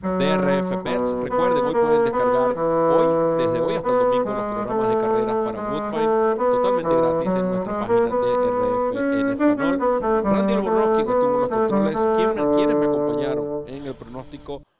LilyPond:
\new Staff \with { instrumentName = "bassoon" } { \time 4/4 \tempo 4 = 141 fis2 b,4 b4 | ais4 b4 e2~ | e4 b4 gis4 a4~ | a4 gis4 a4 b4 |
e4 fis4 gis8 ais8 b4~ | b4 cis'4 d'8 cis'8 b8 a8 | g4 a4 b4 a8 g8 | a4 d2. | }